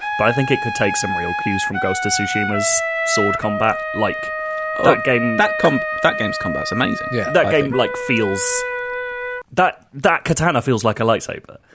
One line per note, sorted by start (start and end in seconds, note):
0.00 1.71 G#5
1.73 2.53 F#5
2.53 3.39 E5
3.41 7.69 D#5
7.71 9.42 B4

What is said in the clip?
But I think it could take some real cues from Ghost of Tsushima's sword combat. Like Oh, that game, that com- that game's combat's amazing. Yeah. that I game think. like feels that that katana feels like a lightsaber.